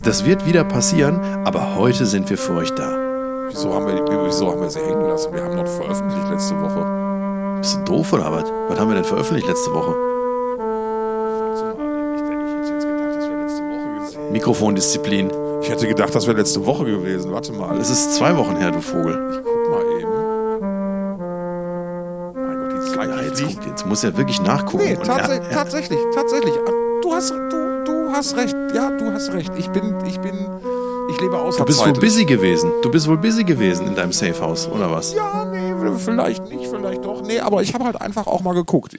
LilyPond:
\new Staff \with { instrumentName = "bassoon" } { \time 4/4 \tempo 4 = 51 g2 c'4 d4 | dis8 f8 g2 a4 | b4 a4 d'2 | d2. d'4 |
c'8 ais8 a8 g8 f4 c'4 | gis8 g8 f4 ais4 c'4 | cis'4 fis4 b4. ais8 | gis8 fis8 e4 fis4 b,4 | }